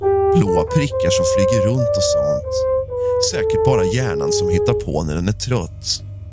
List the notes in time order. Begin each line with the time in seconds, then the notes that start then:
0.01 G4
0.45 A4
0.67 B4
0.90 C5
1.76 D5
2.43 C5
2.88 B4
3.30 A4
3.96 G#4